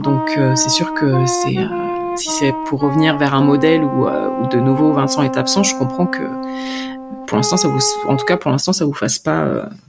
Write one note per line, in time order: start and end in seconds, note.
0.01 1.09 D#4
1.09 1.50 F4
1.51 1.65 F#4
1.65 2.20 F4
2.22 2.74 D#4
2.74 3.29 C#4
3.31 7.30 C4
7.30 8.40 G#4